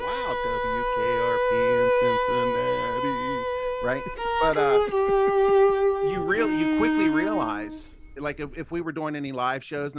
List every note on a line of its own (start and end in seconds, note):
0.00 4.16 B4
4.17 4.53 A#4
4.55 4.91 G#4
4.91 6.34 G4
6.34 7.79 D#4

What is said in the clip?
wow WKRP in Cincinnati right but uh you really you quickly realize like if, if we were doing any live shows and